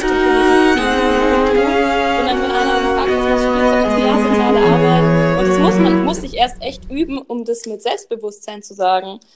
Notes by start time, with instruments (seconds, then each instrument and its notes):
0.00 cello D#4, viola F#4, violin A#4 F#5
0.76 cello C4, viola D#4, violin G#4
1.54 viola C#4, cello C#4, violin F5
2.29 cello A#3, violin F#4 F#5
3.07 cello B3, viola B3, violin D#5
3.82 cello G#3, violin G#4
4.61 cello E3, violin C#5
5.38 cello F#3, viola A#3, violin F#4
5.77 violin E4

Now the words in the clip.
studiere Medizin und du, sondern wenn einer dann fragt, was man studiert, sagt man so, ja, soziale Arbeit. Und das muss man, muss sich erst echt üben, um das mit Selbstbewusstsein zu sagen,